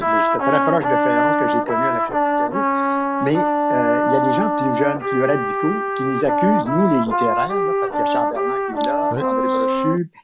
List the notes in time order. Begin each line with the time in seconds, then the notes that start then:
0.00 E4
0.39 C#4
0.83 D4
1.69 E4
2.11 D4
2.51 C#4
3.33 D4
5.00 G4
6.26 D4
6.65 E4
7.10 F4
7.49 G4
7.92 D4
8.35 G4
8.74 D4
9.19 C4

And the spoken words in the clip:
mais j'étais très proche de Ferron que j'ai connu à l'Action socialiste. Mais euh, il y a des gens plus jeunes, plus radicaux, qui nous accusent, nous, les littéraires, parce qu'il y a Charles Berland qui est là, André Brochu,